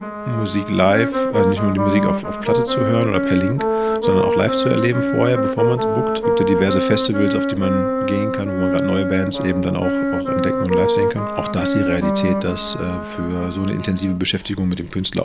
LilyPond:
\new Staff \with { instrumentName = "bassoon" } { \time 4/4 \tempo 4 = 135 gis2 cis'8 c'8 ais8 gis8 | g4 gis8 ais8 c'4 cis'4 | a4 ais4 c'4 cis'4 | c'8 ais8 a4 ais4 c'4 |
cis'4 c'2 cis'4~ | cis'4 cis4 cis'4 c'4 | ais4 gis4 cis'4 g4 | gis1 | }